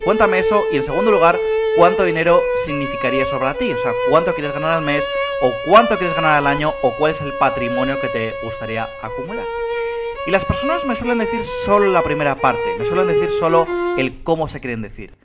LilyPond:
\new Staff \with { instrumentName = "violin" } { \time 4/4 \tempo 4 = 136 a'2 b'4 a'4~ | a'4 b'4 cis''2 | b'2 cis''2~ | cis''4 d''8 cis''4 b'8 cis''4~ |
cis''1~ | cis''8 b'8 ais'2 cis''4~ | cis''4 ais'4 b'2 | ais'4 gis'4. fis'8 f'4 | }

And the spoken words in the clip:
Cuéntame eso y en segundo lugar, ¿cuánto dinero significaría eso para ti? O sea, ¿cuánto quieres ganar al mes? ¿O cuánto quieres ganar al año? ¿O cuál es el patrimonio que te gustaría acumular? Y las personas me suelen decir solo la primera parte, me suelen decir solo el cómo se quieren decir.